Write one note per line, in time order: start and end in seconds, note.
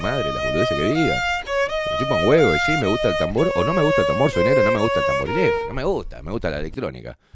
0.00 0.94 D#5
0.94 1.42 F5
1.46 1.68 C#5
1.68 2.37 D#5
2.37 2.82 F5
2.82 3.30 D#5
3.37 4.32 C#5
4.32 4.77 C5
4.77 5.25 C#5
5.26 5.73 A#4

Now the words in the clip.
madre las boludeces que digan. Se me chupan huevo y sí, me gusta el tambor, o no me gusta el tambor, soy negro, no me gusta el tamborileo, no me gusta, me gusta la electrónica.